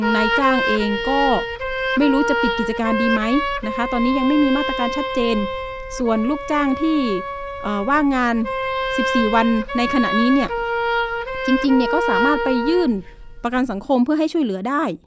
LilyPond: \new Staff \with { instrumentName = "oboe" } { \time 4/4 \tempo 4 = 149 ais'4 c''4 ais'2 | c''4 ais'2 c''4 | cis''4 c''2.~ | c''2. cis''4~ |
cis''1~ | cis''4 c''2. | cis''2 ais'2 | c''4 ais'2. | }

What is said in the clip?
นายจ้างเองก็ไม่รู้จะปิดกิจการดีไหมนะคะ ตอนนี้ยังไม่มีมาตรการชัดเจนส่วนลูกจ้างที่ว่างงาน 14 วัน ในขณะนี้เนี่ยจริงๆเนี่ยก็สามารถไปยื่นประกันสังคมเพื่อให้ช่วยเหลือได้